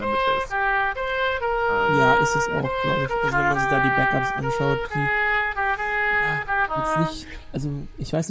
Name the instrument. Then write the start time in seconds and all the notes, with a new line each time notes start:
oboe
0.00 C5
0.50 G4
0.95 C5
1.40 A#4
2.63 C5
3.09 A#4
3.31 F4
3.54 G4
4.42 A#4
4.90 G#4
5.55 G4
5.77 G#4
6.47 G4
6.67 D#4